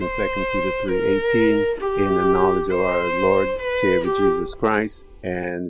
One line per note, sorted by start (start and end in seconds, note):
0.00 0.89 C5
0.89 1.78 A#4
1.80 2.70 G4
2.70 3.59 C5
3.59 4.04 B4
4.04 4.49 G4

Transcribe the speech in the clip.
in 2 Peter 3:18 in the knowledge of our Lord Savior Jesus Christ, and